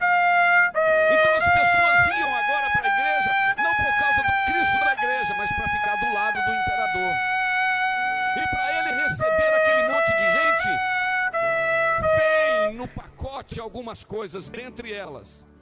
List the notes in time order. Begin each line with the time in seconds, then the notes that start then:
0.00 F5
0.74 D#5
1.40 F5
2.10 G#5
2.83 G5
3.56 G#5
4.23 G5
4.96 G#5
6.35 F#5
9.19 D#5
9.89 E5
10.59 F#5
11.32 E5
12.02 D#5